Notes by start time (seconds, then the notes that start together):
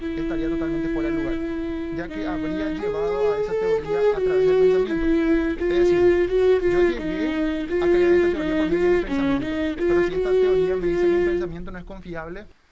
0.00 E4
2.09 D#4
2.79 G#4
3.48 A4
3.84 G#4
4.16 F#4
4.87 E4
5.59 F4
6.28 F#4
6.60 F4
6.98 D#4
7.69 F4
8.35 D#4
8.69 F4
9.08 C#4
9.40 D#4
9.79 F4
10.11 F#4
10.80 F4